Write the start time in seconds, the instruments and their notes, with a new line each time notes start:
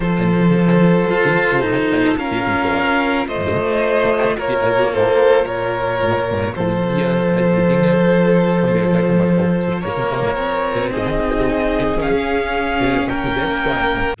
0.00 cello F3, viola F4, violin A4 C5
1.10 cello F4
1.61 cello D#4
2.17 cello C#4, violin A#4 F5
3.27 cello A3, violin C5 D#5
4.37 cello A#3, violin A#4 C#5
4.92 violin A4 C5
5.45 cello A#2, violin A#4 C#5
6.55 cello F3, violin A4 C5
9.80 cello A#3, violin A#4 C#5
10.36 cello C4
10.90 viola D#4, violin G#4 D#5
11.97 viola C#4, cello C#4, violin F5
13.08 cello A#3, violin A#4 G5